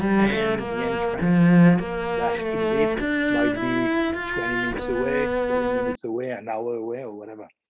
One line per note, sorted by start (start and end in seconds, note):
0.00 0.30 G3
0.31 0.58 A3
0.58 1.17 A#3
1.21 1.78 F3
1.78 2.38 A#3
2.38 2.97 A3
2.99 3.55 D4
3.55 4.14 E4
4.14 4.73 F4
4.78 5.95 B3